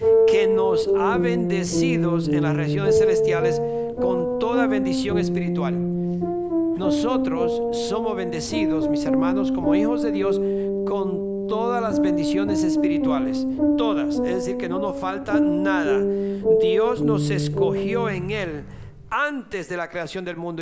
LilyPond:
\new Staff \with { instrumentName = "tuba" } { \time 4/4 \tempo 4 = 106 a4. g8 f4 e4 | d4 a4 ais4 b4 | c'4 f2 f'8 e'8 | d'8 c'8 ais2 dis'8 d'8 |
c'4 d'4 g2~ | g4 d'4 dis'8 d'8 c'4 | d'4 b4 cis'4 d'4 | g4 a4 d4 g4 | }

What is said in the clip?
que nos ha bendecido en las regiones celestiales con toda bendición espiritual nosotros somos bendecidos, mis hermanos, como hijos de Dios, con todas las bendiciones espirituales. Todas. Es decir, que no nos falta nada. Dios nos escogió en Él antes de la creación del mundo.